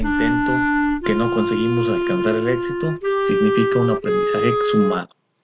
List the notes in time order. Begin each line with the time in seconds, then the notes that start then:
0.02 D4
1.00 F4
3.00 G4
4.02 G#4